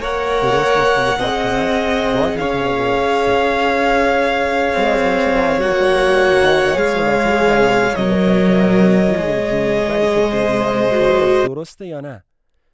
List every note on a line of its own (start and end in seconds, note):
0.00 1.18 A#3
0.00 1.19 A#4
0.00 1.18 C#5
0.00 2.37 F#5
1.19 2.37 C4
1.19 5.59 G#4
1.19 2.36 D#5
2.37 4.73 C#4
2.37 10.31 C#5
2.37 5.60 F5
4.73 5.61 C4
5.59 6.76 A#3
5.59 6.74 F#4
5.59 6.78 F#5
6.74 7.94 G#3
6.74 7.92 G#4
6.74 7.95 F5
7.95 9.14 F#3
7.95 9.16 A#4
7.95 11.47 D#5
9.16 11.47 G#3
9.16 10.90 G#4
10.31 11.47 C5
10.90 11.47 F#4